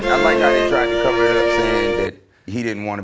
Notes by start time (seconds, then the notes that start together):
0.00 A3 F4 C5 F5
0.38 D#5
0.68 A#3 A#4 D5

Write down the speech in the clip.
I like how they tried to cover it up, saying that he didn't want to